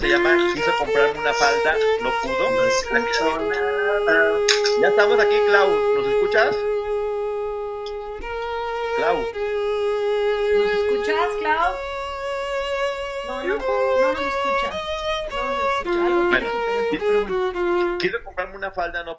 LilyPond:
\new Staff \with { instrumentName = "violin" } { \time 4/4 \tempo 4 = 106 f'4 ais'8 a'8 ais'4 a'8 ais'8 | c''4 ais'4 gis'2~ | gis'1~ | gis'2~ gis'8 ais'4.~ |
ais'8 gis'2.~ gis'8~ | gis'8 cis''2.~ cis''8 | c''4 cis''4 dis''4 cis''4 | f'4 ais'4 gis'8 fis'8 f'4 | }